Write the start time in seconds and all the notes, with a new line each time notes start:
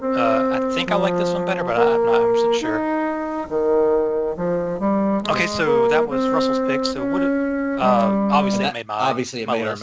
0.00 C4
0.86 F3
1.74 A#3
2.60 D#4
3.49 D#3
4.36 F3
4.79 G3
5.22 G#3
5.64 A#3
6.08 C4
6.95 C#4
7.81 G3